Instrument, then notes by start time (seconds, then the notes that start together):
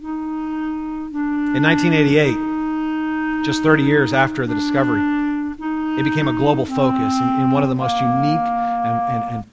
clarinet
0.00 D#4
1.11 D4
2.20 D#4
4.43 D4
5.58 D#4
6.66 C4
7.76 A#3